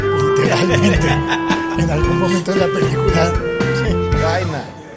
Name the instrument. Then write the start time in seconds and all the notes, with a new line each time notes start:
clarinet
0.00 G4
0.48 F4
0.97 E4
1.93 F4
2.44 G4
2.90 A4
3.39 A#4
3.88 A4